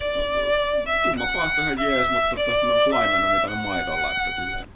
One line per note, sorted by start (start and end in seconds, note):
0.00 0.86 D5
0.86 1.15 E5
1.17 1.75 F#5
1.77 2.35 E5
2.36 2.92 D5
2.92 3.47 E5
3.47 4.63 F#5